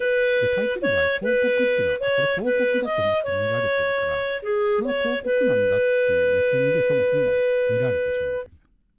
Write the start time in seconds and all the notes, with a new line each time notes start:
0.00 B4
0.81 C#5
1.22 B4
2.00 C#5
2.44 B4
2.84 D#5
3.23 C#5
4.43 G#4
4.84 C#5
5.24 B4